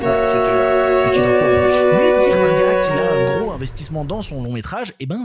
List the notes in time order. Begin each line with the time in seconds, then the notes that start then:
0.00 A#3 F#4 C#5 E5
1.14 B3 D5
1.71 B4
2.27 F#3 C#5
2.88 A#4